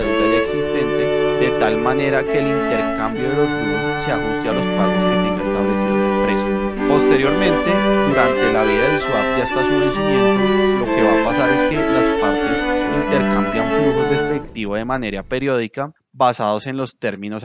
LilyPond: <<
  \new Staff \with { instrumentName = "violin" } { \time 4/4 \tempo 4 = 133 cis''4 d''2.~ | d''4 e''2 fis''4~ | fis''2 d''2 | b'2. g'4 |
d''2 e''8 fis''8 g''4 | a''2 ais''8 a''8 b''4 | a''4 g''4 e''4 fis''4~ | fis''4 e''2 fis''4 | }
  \new Staff \with { instrumentName = "violin" } { \time 4/4 a'1~ | a'1~ | a'1 | g'2. d'4 |
g'4 b'4 c''4 b'4 | e''4 d''2. | c''4 b'4 a'2 | b'2 a'2 | }
  \new Staff \with { instrumentName = "viola" } { \time 4/4 e'4 fis'2.~ | fis'4 cis'2 d'4~ | d'1~ | d'2. b4 |
d'4 g'2.~ | g'4 fis'4 g'4 fis'4 | e'4 d'4 e'4 d'4~ | d'2 cis'4 a4 | }
  \new Staff \with { instrumentName = "cello" } { \time 4/4 a4 d2.~ | d4 a2 d4~ | d2 fis2 | g1 |
b4 g4 c'8 d'8 e'8 d'8 | c'4 d'4 g2 | a4 b4 cis'4 d'8 cis'8 | b8 a8 g4 a4 d4 | }
>>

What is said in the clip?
deuda ya existente, de tal manera que el intercambio de los flujos se ajuste a los pagos que tenga establecido la empresa. Posteriormente, durante la vida del swap y hasta su vencimiento, lo que va a pasar es que las partes intercambian flujos de efectivo de manera periódica basados en los términos